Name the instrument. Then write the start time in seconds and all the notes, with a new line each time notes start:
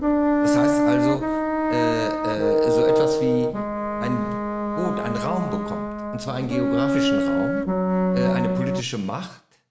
bassoon
0.00 D4
1.20 D#4
2.36 D#3
3.52 G#3
6.48 C#4
7.65 F#3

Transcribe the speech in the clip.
Das heißt also, äh, äh, so etwas wie ein Boot, einen Raum bekommt, und zwar einen geografischen Raum, äh, eine politische Macht